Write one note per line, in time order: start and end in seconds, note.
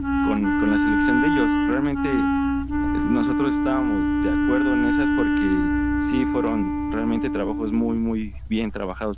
0.00 0.38 C#4
0.40 1.90 D4
1.90 2.66 C#4
2.66 7.97 D4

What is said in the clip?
con, con la selección de ellos. Realmente nosotros estábamos de acuerdo en esas porque sí fueron realmente trabajos muy, muy bien trabajados,